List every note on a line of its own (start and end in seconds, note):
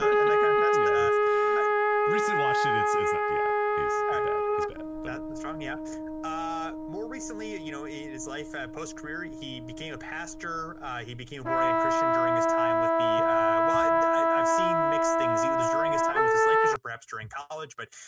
0.01 4.70 G#4
4.70 11.45 D#4
11.45 16.15 E4
16.15 16.74 A4